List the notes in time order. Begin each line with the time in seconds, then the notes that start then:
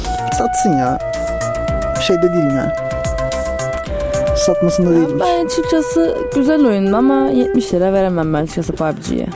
0.00 F#5
0.97 E5
3.88 D5
4.83 B4
6.79 G4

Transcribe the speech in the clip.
Satsın ya. Şey de değilim yani. Satmasında Ya değilim. ben açıkçası güzel oyun ama 70 lira veremem ben açıkçası PUBG'ye.